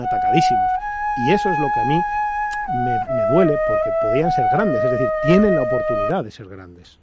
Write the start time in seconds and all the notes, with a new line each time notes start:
0.00 F#5
0.76 G#5
2.65 F#5
3.06 E5
3.44 D#5
3.82 E5
4.21 F#5
4.58 D#5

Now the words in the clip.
atacadísimos. Y eso es lo que a mí me, me, duele porque podían ser grandes, es decir, tienen la oportunidad de ser grandes,